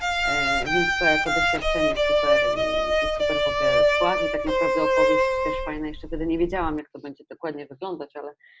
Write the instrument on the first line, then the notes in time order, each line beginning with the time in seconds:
violin
0.00 F5
0.66 G5
1.25 F5
1.61 D#5
1.96 D5
2.55 D#5
3.19 D5
4.46 C5